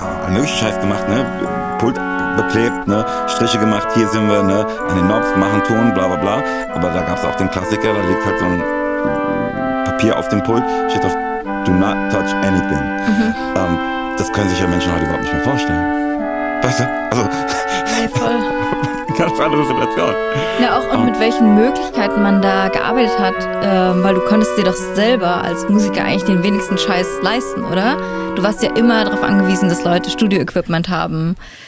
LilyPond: <<
  \new Staff \with { instrumentName = "flute" } { \time 4/4 \tempo 4 = 63 fis'4. gis'8 a'4 b'4 | cis''4 d''4 e''2 | c''4 d''4 e''4 fis''4 | g''1 |
fis''4 e''4 fis''4 gis''4 | a''4 e''4 fis''4 e''4 | fis''8 e''8 d''4 cis''4 b'4 | cis''2 b'2 | }
  \new Staff \with { instrumentName = "oboe" } { \time 4/4 cis'2 fis'4 e'4~ | e'4 fis'16 g'4~ g'16 a'8 b'4 | a'4. g'4. a'4 | b'2 c''4 a'4~ |
a'4 gis'4 a'4 b'4 | cis''2~ cis''8 b'8 ais'8 b'8 | cis''4 b'4. ais'8 b'4~ | b'4 ais'4 fis'2 | }
  \new Staff \with { instrumentName = "clarinet" } { \time 4/4 a4. b8 cis'4 b4 | a4 d'4 c'4 b4 | e'4 d'4 c'2 | d'2 e'2 |
d'4 b4 cis'4 d'4 | e'4 a'8 g'8 fis'4 g'4 | fis'2~ fis'8. e'16 d'8 e'16 fis'16 | g'4 fis'8 e'8 d'2 | }
  \new Staff \with { instrumentName = "bassoon" } { \time 4/4 fis2. gis4 | a4 b4 c'4 gis4 | a4 b4 c'4 a4 | g2 c'4 cis'4 |
d'2 cis'4 b4 | a2 d'4 cis'8 b8 | ais8 fis8 b4 fis4 g8 fis8 | e8 cis8 fis4 b,2 | }
>>